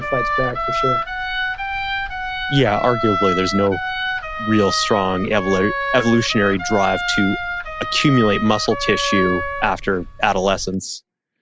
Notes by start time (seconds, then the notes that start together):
0.00 D5
0.54 E5
1.06 F#5
1.57 G5
2.09 F#5
2.64 E5
3.71 F#5
4.22 D#5
5.30 C#5
6.29 D#5
6.58 F5
7.64 D#5
8.69 C#5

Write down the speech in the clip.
fights back for sure. Yeah, arguably, there's no real strong evolu- evolutionary drive to accumulate muscle tissue after adolescence.